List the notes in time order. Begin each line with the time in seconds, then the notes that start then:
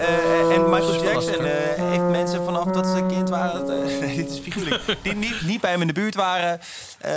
0.00 E3
1.76 F3
2.64 F#3
3.52 C#3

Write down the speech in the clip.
eh, eh, en Michael Jackson heeft mensen vanaf dat ze kind waren... dit is figuurlijk. die niet, niet bij hem in de buurt waren,